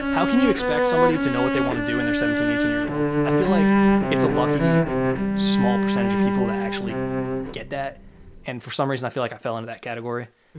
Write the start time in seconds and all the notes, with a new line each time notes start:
0.00 C#4
0.58 B3
1.14 C#4
1.74 D4
2.88 D3
3.46 G3
4.01 C3
4.31 D3
4.59 E3
4.86 C3
5.17 G3
6.88 C3